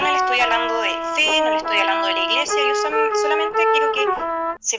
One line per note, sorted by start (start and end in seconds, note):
0.00 0.39 F#4
0.39 1.23 E4
1.28 1.64 D#4
1.64 2.47 E4
2.49 2.90 G#4
2.91 3.10 A4
3.10 3.52 G#4
3.53 3.95 A4
3.96 4.06 G#4
4.06 4.17 F#4
4.18 4.57 E4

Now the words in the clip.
no le estoy hablando de fe, no le estoy hablando de la iglesia, yo solamente quiero que se